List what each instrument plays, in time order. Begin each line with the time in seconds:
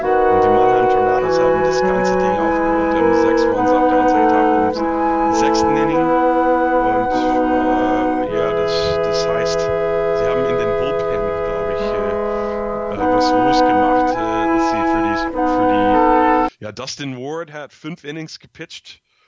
0.00 bassoon D#3, clarinet F#4, oboe B4, flute F#5
1.20 bassoon E3, flute G#5
1.81 bassoon F#3
2.36 bassoon G#3, clarinet E4
2.97 bassoon A#3
3.53 bassoon B3, clarinet D#4, flute F#5
4.12 bassoon A3
4.74 bassoon G#3, clarinet E4, flute G#5
5.30 bassoon A3
5.90 bassoon B3, flute F#5
7.07 bassoon B2, clarinet D#4
8.26 bassoon E3, clarinet G#4, flute E5
11.79 bassoon G#3
12.96 bassoon B3, clarinet D#4, flute F#5
14.11 bassoon E4, clarinet E4, flute G#5
15.32 bassoon B3, clarinet D#4, flute F#5
15.92 oboe A4